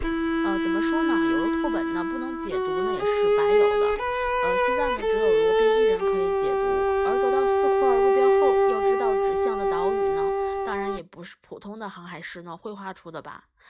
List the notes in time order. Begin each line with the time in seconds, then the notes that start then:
0.02 E4
2.50 F#4
3.00 G#4
3.98 B4
5.01 A4
6.00 G4